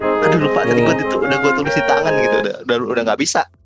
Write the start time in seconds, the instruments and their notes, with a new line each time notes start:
0.00 tuba G#3, trombone C4, horn D#4, trumpet G#4
0.18 tuba G3, trombone A#3
0.38 tuba G#3, trombone C4, horn G#4, trumpet D#5
0.61 tuba A#3, trombone C#4
0.81 tuba C4, trombone D#4
1.01 tuba G#3, trombone C4
1.21 tuba C#4, trombone C#4, trumpet F5
1.42 tuba C4, trombone F4
1.64 tuba A#3, trombone A#4, horn C#5, trumpet G5
2.03 tuba G#3, trombone D#4, horn C5, trumpet G#5